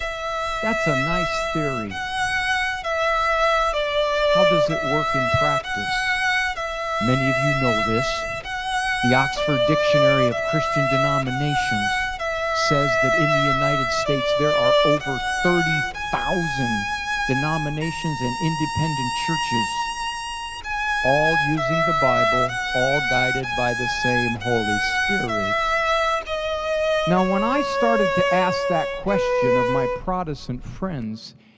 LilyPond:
\new Staff \with { instrumentName = "violin" } { \time 4/4 \tempo 4 = 64 e''2 fis''4 e''4 | d''4 e''4 fis''4 e''4~ | e''4 fis''4 d''4 e''4 | fis''4 e''2 d''4 |
fis''4 gis''2 ais''4~ | ais''2 gis''4 e''4 | fis''4 gis''4 fis''4 e''4 | dis''4 cis''2 b'4 | }